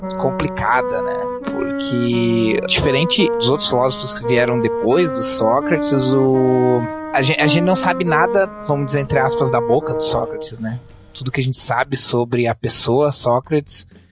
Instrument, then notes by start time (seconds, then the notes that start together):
bassoon
0.00 F#3
0.71 B3
1.40 C#4
2.11 F#3
2.79 B3
3.17 A#3
3.51 G#3
4.21 A#3
4.88 C4
5.58 D4
6.32 D#4
7.37 D4
7.69 C4
8.04 A#3
8.39 G#3
9.08 A#3
9.78 D#3